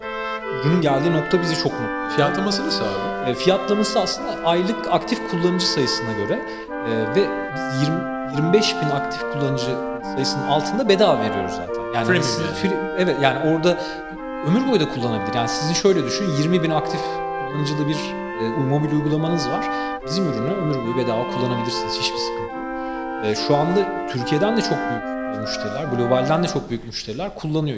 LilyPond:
<<
  \new Staff \with { instrumentName = "flute" } { \time 4/4 \tempo 4 = 72 e''4 f''4 g''4. f''8 | e''2 c''2 | d''4 e''4 f''4 d''4 | g''4 f''4 d''4 g''4~ |
g''4 gis''4 g''4 dis''4 | g''4 a''2 g''4 | e''4 a''2 g''4 | f''4 g''8 f''8 dis''4 d''4 | }
  \new Staff \with { instrumentName = "oboe" } { \time 4/4 c''8 b'8 a'4 d''4 b'4 | c''4 b'4 a'2 | g'2 f'2 | ais'4 c''4 ais'2~ |
ais'4 c''4 d''4 c''4~ | c''2. d''4 | c''2.~ c''8 ais'8 | a'4 g'4. fis'8 g'4 | }
  \new Staff \with { instrumentName = "clarinet" } { \time 4/4 a'8 g'8 f'8 e'8 d'4 g'4~ | g'4 e'2. | d'4 c'2 ais8 c'8 | d'4 c'4 f'4 dis'4~ |
dis'2 d'4 g'4~ | g'4. f'4 e'8 d'4 | g'4 f'2 e'4 | f'4 d'4 c'8 a8 b4 | }
  \new Staff \with { instrumentName = "bassoon" } { \time 4/4 a4 d'8 c'8 b8 a8 g4 | c'4 gis4 a2 | b4 c'4 a4 ais4 | g4 a4 ais4 dis4 |
dis'4 c'4 b4 c'4 | e4 f8 g8 a4 b4 | c'4 f8 g8 a8 ais8 c'4 | d'4 b4 c'4 g4 | }
>>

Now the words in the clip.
ürünün geldiği nokta bizi çok mutlu ediyor. Fiyatlaması nasıl abi? E, fiyatlaması aslında aylık aktif kullanıcı sayısına göre e, ve biz 20, 25 bin aktif kullanıcı sayısının altında bedava veriyoruz zaten. Yani Premium siz- yani. free- evet yani orada ömür boyu da kullanabilir. Yani sizin şöyle düşün 20 bin aktif kullanıcılı bir e, mobil uygulamanız var. Bizim ürünü ömür boyu bedava kullanabilirsiniz. Hiçbir sıkıntı yok. E, şu anda Türkiye'den de çok büyük e, müşteriler, globalden de çok büyük müşteriler kullanıyor.